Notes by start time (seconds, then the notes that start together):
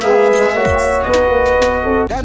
0.00 G#3 G#4 B4 E5
0.53 A#3 F#4 C#5
1.03 B3 B4 D#5
1.29 A#3
1.59 B3
1.83 C4 A4